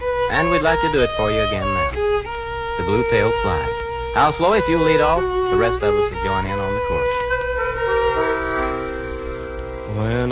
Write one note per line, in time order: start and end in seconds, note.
0.00 0.32 B4
0.33 0.63 C#5
0.63 0.96 A#4
0.97 1.60 D#5
1.60 1.92 C#5
1.94 2.24 G#4
2.24 4.50 A#4
4.52 5.16 B4
5.16 5.80 F#4
5.80 6.12 G#4
6.13 6.45 A#4
6.47 7.75 B4
7.75 8.39 A#4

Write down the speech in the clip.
And we'd like to do it for you again now. The Blue Tail Fly. Al Sloey, if you'll lead off, the rest of us will join in on the chorus. When